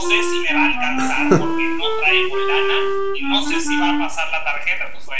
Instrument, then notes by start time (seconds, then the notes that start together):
clarinet
0.00 F4
0.49 D4
0.72 B3
0.89 C4
1.16 D4
1.38 E4
1.81 A4
2.06 F#4
2.30 G4
3.18 C#4
3.42 D4
3.50 E4
3.63 D4